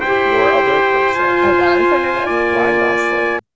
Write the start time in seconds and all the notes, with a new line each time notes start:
0.00 E4 G4 C5 G5
1.13 F4 G#5
2.26 A#3 D5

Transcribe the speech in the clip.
your other person, Oh god, I'm so nervous. Ryan Gosling.